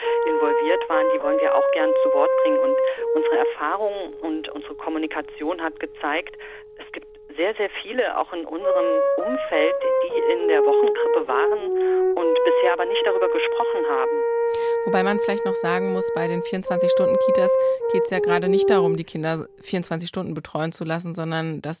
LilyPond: \new Staff \with { instrumentName = "horn" } { \time 4/4 \tempo 4 = 101 ais'4. c''8 cis''4 c''4~ | c''4 ais'4 gis'2~ | gis'1~ | gis'2~ gis'8 cis''4 dis''8 |
cis''8 c''8 ais'8 gis'4 ais'8 gis'8 fis'8~ | fis'8 b'4 ais'2~ ais'8~ | ais'1 | c''2 ais'8 gis'8 g'4 | }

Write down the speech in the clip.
involviert waren, die wollen wir auch gern zu Wort bringen. Und unsere Erfahrung und unsere Kommunikation hat gezeigt, es gibt sehr, sehr viele, auch in unserem Umfeld, die in der Wochenkrippe waren und bisher aber nicht darüber gesprochen haben. Wobei man vielleicht noch sagen muss, bei den 24-Stunden-Kitas geht es ja gerade nicht darum, die Kinder 24 Stunden betreuen zu lassen, sondern dass